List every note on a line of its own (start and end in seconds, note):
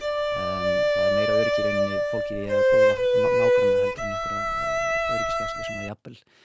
0.00 2.46 D5
2.48 2.96 C5
2.96 3.95 B4
3.97 5.89 E5